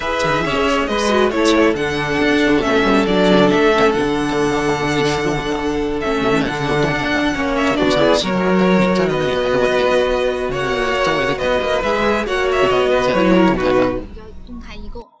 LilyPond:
<<
  \new Staff \with { instrumentName = "violin" } { \time 4/4 \tempo 4 = 137 e''2 dis''4 cis''4 | fis''2 e''4 d''4 | e''4 fis''2.~ | fis''4.~ fis''16 e''4 fis''4~ fis''16~ |
fis''4~ fis''16 e''8 d''4 cis''4~ cis''16~ | cis''8. dis''2.~ dis''16 | fis''2 dis''4 e''4 | fis''8 e''8 dis''4 cis''4 b'4 | }
  \new Staff \with { instrumentName = "violin" } { \time 4/4 b'4 cis''4 b'4 a'4~ | a'1~ | a'1~ | a'1~ |
a'8. cis''4 fis'8 gis'8 ais'4~ ais'16~ | ais'8. b'2.~ b'16 | cis''2 b'2 | cis''4. b'4 ais'8 fis'4 | }
  \new Staff \with { instrumentName = "viola" } { \time 4/4 gis'2~ gis'8 fis'8 e'4 | d'2 cis'4 d'4~ | d'8 cis'8 d'2.~ | d'4.~ d'16 cis'4 d'4~ d'16~ |
d'8. cis'4 d'8 e'8 fis'4~ fis'16~ | fis'1~ | fis'2. gis'4 | fis'2 e'4 dis'4 | }
  \new Staff \with { instrumentName = "cello" } { \time 4/4 e'8 dis'8 cis'4 gis4 a4 | d4 d'4 a8 g8 fis4 | a4 d2.~ | d4.~ d16 a4 d4 d'16~ |
d'8. ais4 b4 fis4~ fis16~ | fis8. b2.~ b16 | ais2 b8 ais8 gis4 | ais4 b4 fis4 b,4 | }
>>